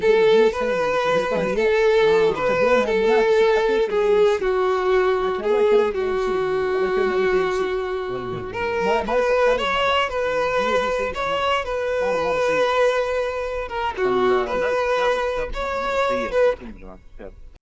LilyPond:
\new Staff \with { instrumentName = "violin" } { \time 4/4 \tempo 4 = 116 a'4 b'2 a'4~ | a'8 b'4 a'2 gis'8~ | gis'8 fis'2 gis'4 fis'8~ | fis'1~ |
fis'8 ais'4 b'4 cis''4 b'8~ | b'4. cis''4 b'4.~ | b'2~ b'8 ais'8 fis'4 | b'2 cis''4. b'8 | }